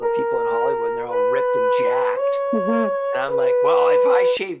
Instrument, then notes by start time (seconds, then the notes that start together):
horn
0.01 A#4
1.09 B4
2.16 C#5
3.28 B4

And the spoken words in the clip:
the people in hollywood and they're all ripped and jacked mm-hmm. and i'm like well if i shave